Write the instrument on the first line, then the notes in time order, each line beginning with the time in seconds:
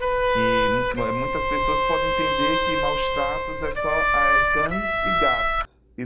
oboe
0.00 B4
0.96 C5
3.75 D5
4.70 E5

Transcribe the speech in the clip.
que muitas pessoas podem entender que maus tratos é só é, cães e gatos, e